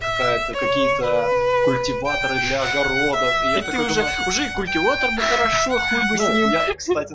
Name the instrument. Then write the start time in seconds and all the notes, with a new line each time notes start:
violin
0.01 E5
0.53 C#5
1.02 B4
2.04 G5
2.61 F#5
3.12 E5
3.61 F#5
4.66 G5
5.20 E5
5.69 F#5
6.19 E5